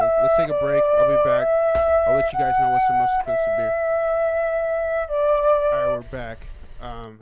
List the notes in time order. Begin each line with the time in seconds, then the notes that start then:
0.00 E5
0.48 D5
1.38 E5
2.31 F#5
3.25 E5
5.08 D5